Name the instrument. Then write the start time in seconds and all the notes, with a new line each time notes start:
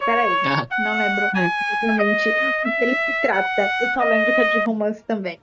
trumpet
0.00 C#5
0.70 F#5
1.34 G#5
1.98 D#5
2.65 E5
3.32 F#5
3.99 D#5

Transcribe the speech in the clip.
Peraí. Ah. Não lembro hum. exatamente o que ele se trata. Eu só lembro que é de romance também.